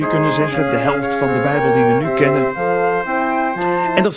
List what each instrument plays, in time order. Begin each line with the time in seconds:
0.00 bassoon G#3, horn D#4, trumpet G#4, flute C5
0.50 horn C#4, bassoon C#4, flute F5
0.98 horn G#4, trumpet C#5
1.26 bassoon C4
1.51 bassoon A#3, horn A#4, flute G5
2.00 bassoon C4, horn G4, trumpet C5, flute E5
2.54 bassoon F3, horn A4, flute F5
3.04 bassoon C4, horn E4, flute G5
3.54 bassoon F3, horn F4, flute A5
3.83 horn E4